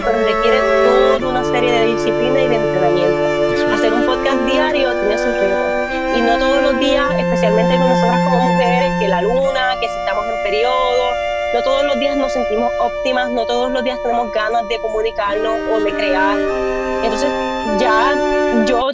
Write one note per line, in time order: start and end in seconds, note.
0.00 1.18 A3
0.00 0.58 A4
0.00 1.20 C#5
0.00 1.18 E5
0.58 1.16 G4
1.18 3.53 D3
1.18 5.89 F4
1.18 4.72 A4
1.18 4.72 D5
3.54 4.11 D4
4.11 4.70 C4
4.71 5.88 B3
4.71 5.88 D5
4.71 7.03 G5
5.88 7.06 C4
5.88 7.06 E4
5.88 9.41 C5
7.03 9.42 F3
7.03 15.29 F4
7.03 9.39 A5
9.42 15.29 A#3
9.42 15.30 D5
9.42 12.94 F5
12.94 16.47 A#5
15.29 15.87 D#4
15.29 17.66 G4
15.29 17.66 D#5
15.90 16.49 D4
16.47 17.65 C4
16.47 18.82 A5
17.65 18.82 D4
17.65 18.82 F#4
17.65 18.82 D5